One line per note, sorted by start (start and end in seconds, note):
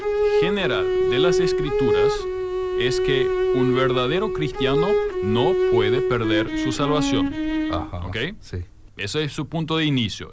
0.00 0.55 G#4
0.59 1.66 F#4
1.66 2.19 G#4
2.19 4.53 F#4
4.54 5.09 G#4
5.10 6.20 F#4
6.22 6.47 E4
6.47 6.74 D#4
6.78 7.31 C#4
7.31 7.86 D#4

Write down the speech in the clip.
general de las escrituras es que un verdadero cristiano no puede perder su salvación. Ajá. ¿Ok? Sí. Ese es su punto de inicio.